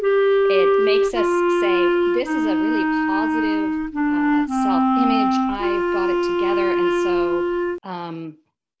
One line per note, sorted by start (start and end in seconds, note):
0.00 1.11 G4
1.13 2.22 F4
2.22 3.88 D#4
3.92 4.46 D4
4.46 5.57 C4
5.59 7.78 F4